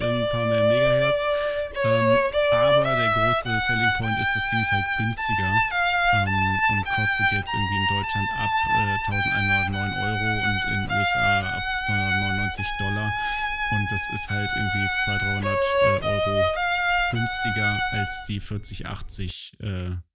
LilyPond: \new Staff \with { instrumentName = "violin" } { \time 4/4 \tempo 4 = 105 d''2. cis''4 | d''4 e''4 fis''4 g''4~ | g''4 a''4 f''4 a''4 | g''4 ais''4 a''2 |
g''4 fis''2 f''4 | fis''2 gis''2~ | gis''4 fis''2 cis''4 | dis''4 f''4 fis''2 | }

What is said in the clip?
ein paar mehr Megahertz. Ähm, aber der große Selling Point ist, das Ding ist halt günstiger ähm, und kostet jetzt irgendwie in Deutschland ab äh, 1109 Euro und in den USA ab 999 Dollar. Und das ist halt irgendwie 200, 300 äh, Euro günstiger als die 4080 äh,